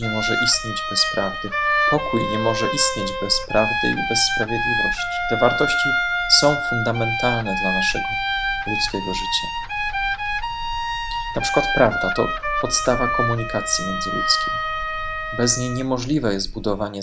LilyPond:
\new Staff \with { instrumentName = "oboe" } { \time 4/4 \tempo 4 = 121 f''4 dis''2 d''4 | c''2. gis''4 | g''4 gis''4 f''2~ | f''2 g''4 gis''4 |
g''4. gis''8 ais''4. gis''8 | g''8 gis''8 ais''2 g''4 | f''8 dis''8 d''8 dis''8 d''4 dis''4~ | dis''1 | }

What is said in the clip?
nie może istnieć bez prawdy, pokój nie może istnieć bez prawdy i bez sprawiedliwości. Te wartości są fundamentalne dla naszego ludzkiego życia. Na przykład prawda to podstawa komunikacji międzyludzkiej. Bez niej niemożliwe jest budowanie